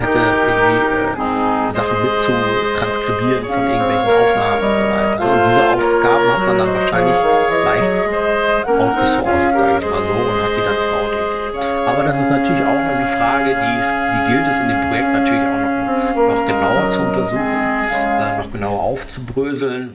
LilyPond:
<<
  \new Staff \with { instrumentName = "flute" } { \time 4/4 \tempo 4 = 104 ais'2 gis'4 dis''4~ | dis''2 f''2 | dis''4 f''4 cis''4. dis''8 | f''4 dis''2 fis''4 |
f''4 dis''2. | f''1~ | f''1~ | f''4 dis''2 f''4 | }
  \new Staff \with { instrumentName = "oboe" } { \time 4/4 g'2 dis'4 c''4~ | c''2 cis''2~ | cis''4 c''4 ais'4. c''8 | cis''2 c''4 ais'4 |
gis'8 ais'8 c''2. | cis''4 gis'2.~ | gis'1 | ais'2 gis'2 | }
  \new Staff \with { instrumentName = "clarinet" } { \time 4/4 dis'2 c'4 gis'4~ | gis'2. ais'4~ | ais'4 f'2 fis'4 | gis'2. cis'8 dis'8 |
f'8 g'8 gis'2.~ | gis'4 cis'2.~ | cis'1~ | cis'2 c'4 gis4 | }
  \new Staff \with { instrumentName = "bassoon" } { \time 4/4 dis2 gis,4 gis4~ | gis2 cis'8 c'8 ais8 gis8 | g4 a4 ais4 fis4 | f8 dis8 e8 fis8 gis4 ais8 c'8 |
cis'4 gis2. | cis1~ | cis2 cis'4. c'8 | ais8 gis8 fis4 gis4 cis4 | }
>>